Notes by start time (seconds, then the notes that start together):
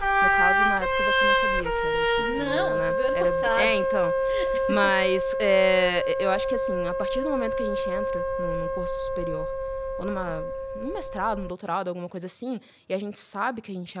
0.00 G4
0.80 C5
1.64 A#4
2.45 C5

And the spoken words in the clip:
no caso, na época, você não sabia que era autista. Não, né? super era... passado. É, então. Mas é, eu acho que, assim, a partir do momento que a gente entra no, num curso superior, ou numa, num mestrado, num doutorado, alguma coisa assim, e a gente sabe que a gente é